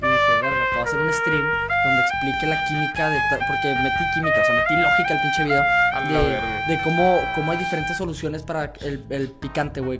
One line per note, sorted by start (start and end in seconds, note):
0.02 0.42 D5
0.42 0.84 C5
0.85 1.68 A#4
1.68 2.10 F5
2.10 2.94 G5
2.94 3.37 G#5
3.39 4.23 G5
4.23 4.65 D#5
4.65 5.04 F5
5.04 5.46 G5
5.49 5.91 F5
5.91 8.02 G5